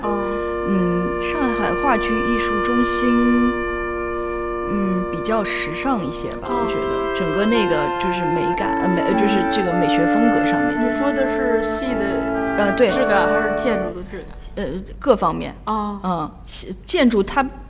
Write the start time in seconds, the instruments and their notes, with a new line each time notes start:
0.00 bassoon A#3, clarinet F4, oboe D5, flute A#5
6.42 bassoon E4, clarinet G4, oboe C5
7.50 clarinet F4, bassoon F4, flute A5
8.56 bassoon C#4, clarinet E4, oboe A4
9.12 flute G5
9.65 clarinet D4, bassoon D4, flute F5
10.74 bassoon A3, flute E5
11.82 bassoon A2, clarinet C#4
12.32 oboe G4
12.85 bassoon D3, clarinet A3, oboe F#4, flute D5